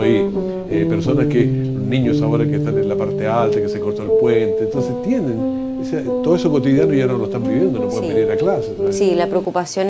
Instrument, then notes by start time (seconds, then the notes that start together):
tuba
0.00 G3
0.34 F#3
0.70 E3
1.04 D3
1.35 C3
2.02 D3
2.70 G3
3.36 G#3
4.06 A3
4.73 B3
5.37 C4
6.05 B3
6.75 G3
7.41 C4
7.76 B3
8.09 A3
8.77 G3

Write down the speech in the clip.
ahí. Eh, personas que, los niños ahora que están en la parte alta, que se cortó el puente, entonces tienen todo eso cotidiano y ahora no lo están viviendo, no pueden venir a clases. Sí, la preocupación